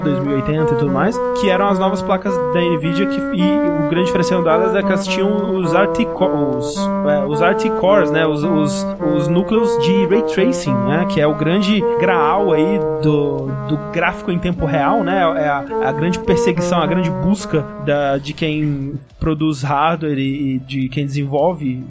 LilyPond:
\new Staff \with { instrumentName = "bassoon" } { \time 4/4 \tempo 4 = 107 fis8 gis8 ais8 fis8 b4 fis4 | b4 cis'4 d'4 b4 | a8 g8 fis4 e4 d4 | g4 a4 d4 g4 |
f4 ais4 dis8 f8 g4 | gis4 ais4 dis2 | gis2 cis'2 | a4 ais8 f8 fis4 gis4 | }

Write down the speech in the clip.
2080 e tudo mais, que eram as novas placas da Nvidia que, e o grande diferencial delas é que elas tinham os os, é, os RT cores, né, os, os, os núcleos de ray tracing, né, que é o grande graal aí do, do gráfico em tempo real, né, é a, a grande perseguição, a grande busca da, de quem produz hardware e, e de quem desenvolve